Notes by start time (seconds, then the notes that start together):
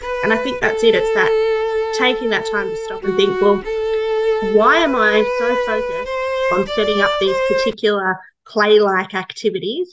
0.01 B4
0.61 A4
3.01 F#4
3.64 A4
4.85 B4
6.05 C5
6.67 D5
7.26 C5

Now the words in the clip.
And I think that's it. It's that taking that time to stop and think, well, why am I so focused on setting up these particular play-like activities?